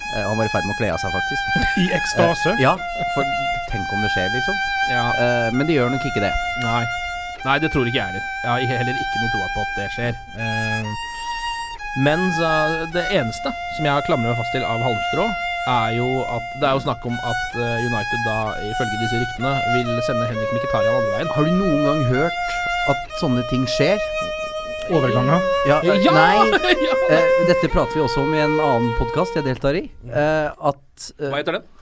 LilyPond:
\new Staff \with { instrumentName = "violin" } { \time 4/4 \tempo 4 = 65 gis''4 g''4 gis''4 f''4 | g''2 f''2 | g''2.~ g''16 gis''8 ais''16~ | ais''8. gis''4~ gis''16 fis''16 f''4.~ f''16~ |
f''2~ f''8 fis''8 gis''4 | fis''4 f''8 dis''8 cis''4 dis''4 | f''4 dis''2 cis''4 | c''8 cis''16 dis''16 c''4 ais'2 | }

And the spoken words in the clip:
Eh, han var i ferd med å kle av seg, faktisk. I ekstase. Ja, for tenk om det skjer, liksom. Ja. Eh, men det gjør nok ikke det. Nei. Nei, det tror ikke jeg heller. Jeg har heller ikke noe troa på at det skjer. Eh, men så, det eneste som jeg har klamret meg fast til av halmstrå, er jo at Det er jo snakk om at eh, United da, ifølge disse ryktene, vil sende Henrik Mkhitaryan andre veien. Har du noen gang hørt at sånne ting skjer? Overganger. Ja, eh, Ja! Nei. ja! Eh, dette prater vi også om i en annen podkast jeg deltar i. Uh, at uh, Hva heter den?